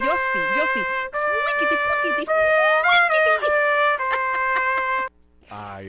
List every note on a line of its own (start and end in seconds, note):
0.00 1.11 C5
1.13 2.26 D5
2.27 2.83 D#5
2.83 3.09 F5
3.09 3.37 D#5
3.41 3.98 D5
3.98 5.08 C5